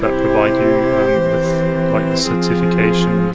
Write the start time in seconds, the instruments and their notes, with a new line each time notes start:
0.00 cello C3, viola E4, violin G4 C5
1.09 cello E3, viola C4
2.22 cello F3, violin F4 G#4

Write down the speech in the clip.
that provide you um, with like the certification and the